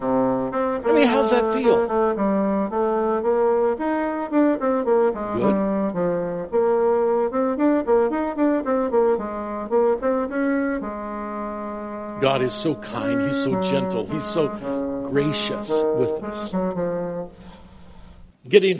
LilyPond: \new Staff \with { instrumentName = "bassoon" } { \time 4/4 \tempo 4 = 111 c4 c'8 ais8 a4 ais8 a8 | g4 a4 ais4 dis'4 | d'8 c'8 ais8 gis8 g4 f4 | ais4. c'8 d'8 ais8 dis'8 d'8 |
c'8 ais8 gis4 ais8 c'8 cis'4 | gis1 | cis'4 fis4 gis4 cis4 | gis4 dis4 gis8 fis8 f4 | }